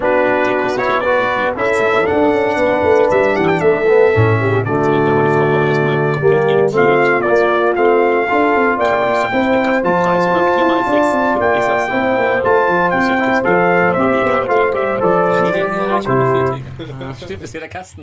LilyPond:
<<
  \new Staff \with { instrumentName = "trumpet" } { \time 4/4 \tempo 4 = 116 b'4. cis''8 d''4 e''4 | fis''2 e''8 fis''16 g''16 e''4~ | e''4 d''2.~ | d''4 f''4 d''4 f''4~ |
f''4 g''2 a''4~ | a''2 g''2 | a''4 g''4 f''4 e''4 | f''8 e''8 d''2 c''4 | }
  \new Staff \with { instrumentName = "horn" } { \time 4/4 fis'2 b'4 a'4~ | a'4 b'4. g'8 a'4~ | a'8 g'8 fis'2. | g'4 f'2. |
a'4 d''4 c''2~ | c''4 d''2 c''4~ | c''1~ | c''2~ c''8 b'8 g'4 | }
  \new Staff \with { instrumentName = "trombone" } { \time 4/4 d'4. e'8 fis'4 e'4 | d'2.~ d'8 b8 | cis'4 a2. | ais4 c'4 ais4 c'4 |
f'2 e'4 f'4~ | f'2. e'4 | f'4. e'8 a'4 g'4 | f'8 g'8 a'4 g'8. f'16 e'4 | }
  \new Staff \with { instrumentName = "tuba" } { \time 4/4 b2. cis'4 | d'8 cis'8 b8 a8 g8 e8 a4 | a,4 d2. | g4 a4 ais4 a4 |
d'8 c'8 ais4 c'4 f4 | f'8 e'8 d'8 c'8 ais4 c'8 ais8 | a8 f8 c'4 f4 c'8 b8 | a8 g8 f4 g4 c4 | }
>>